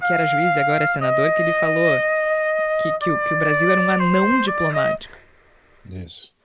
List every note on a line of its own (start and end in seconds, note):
0.00 1.00 F5
1.00 3.00 D#5
3.00 3.99 D5
3.99 4.47 C5
4.47 4.72 D5
4.73 4.98 D#5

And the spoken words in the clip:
que era juiz e agora é senador, que ele falou que, que, o, que o Brasil era um anão diplomático. Isso.